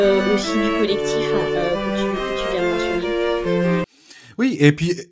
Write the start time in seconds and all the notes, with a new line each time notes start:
0.00 G3 B3 D5 F#5
0.42 A3 E4 C#5 E5
0.87 D3 F#4 A4 D5
1.72 G3 G4 B4
2.13 C4 C5 D#5
2.35 A#3
2.57 A3 F4 F5
2.99 A#3 A#4 D5
3.43 F3 A4 C5
3.62 D#4 G4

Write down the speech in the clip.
aussi du collectif hein, que, tu, que tu viens de mentionner. Oui, et puis